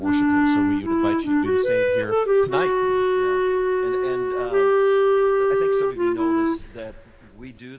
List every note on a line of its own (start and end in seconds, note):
0.00 0.82 D4
0.82 1.23 E4
1.23 1.44 D4
1.44 1.63 F#4
1.63 2.05 B4
2.08 2.26 A4
2.26 2.46 G4
2.48 4.50 F#4
4.50 5.94 G4
5.95 6.14 F4
6.14 6.55 E4